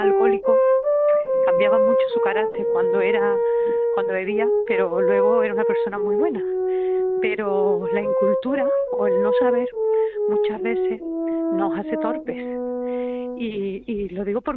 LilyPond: \new Staff \with { instrumentName = "horn" } { \time 4/4 \tempo 4 = 142 g'4 c''4 d''4 c''4~ | c''4 ais'8 a'8 ais'2~ | ais'2 gis'4 ais'8 b'8~ | b'4 ais'4 gis'4 fis'4~ |
fis'4. gis'4 ais'8 c''4 | cis''4 b'2 a'4 | gis'4 fis'4 e'2 | dis'4 b2. | }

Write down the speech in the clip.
alcohólico, cambiaba mucho su carácter cuando era cuando bebía, pero luego era una persona muy buena. pero la incultura o el no saber muchas veces nos hace torpes. Y, y lo digo por